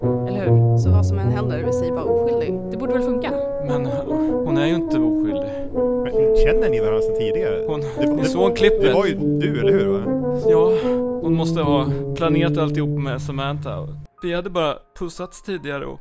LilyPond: \new Staff \with { instrumentName = "tuba" } { \time 4/4 \tempo 4 = 147 b,4 ais,4 fis,4 b,4 | b4 ais4 fis4 b4 | cis'4 b8 cis'8 dis'8 b8 e'4 | dis'4 cis'4 b4 a4~ |
a2.~ a8 d'8 | c'8 ais8 a8 g4 d4 g8~ | g8 c'8 b8 a4 b4 e8~ | e8 d8 cis4 d2 | }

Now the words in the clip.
Eller hur? Så vad som än händer, vi säger bara oskyldig. Det borde väl funka? Men uh, hon är ju inte oskyldig. Men känner ni varandra sedan tidigare? Hon, det, var- ni det, såg klippet. Det var ju du, eller hur? Va? Ja, hon måste ha planerat alltihop med Samantha. Vi hade bara pussats tidigare och...